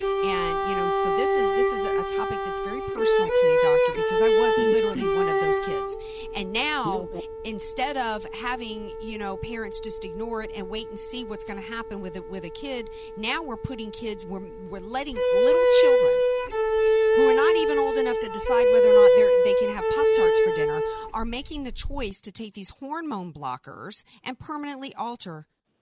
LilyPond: \new Staff \with { instrumentName = "violin" } { \time 4/4 \tempo 4 = 91 g'1~ | g'8 a'8 b'4 a'4. g'8~ | g'4 a'2.~ | a'1~ |
a'1~ | a'2. b'4~ | b'4 a'2. | b'2 a'2 | }